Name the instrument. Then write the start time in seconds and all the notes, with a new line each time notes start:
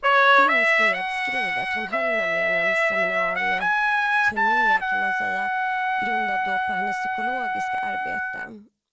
trumpet
0.02 C#5
0.48 E5
0.93 F#5
1.91 E5
3.35 F#5
3.60 G#5
4.35 A5
4.80 F#5